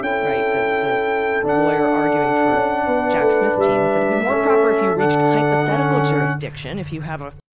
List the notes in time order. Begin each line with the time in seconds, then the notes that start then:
0.00 C#4 E4 A4 G5
1.42 D4 F#5
2.52 C#4
2.85 B3 B4
3.19 A3
3.56 G3 E5
4.26 A3 C#4 A4
4.96 D3 D4 F#5
5.68 C#4